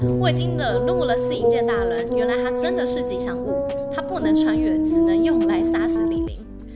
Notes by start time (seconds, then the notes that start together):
0.00 B2
0.68 B3
1.40 A#3
2.08 B3
3.46 C#4
4.20 D#4
4.90 E4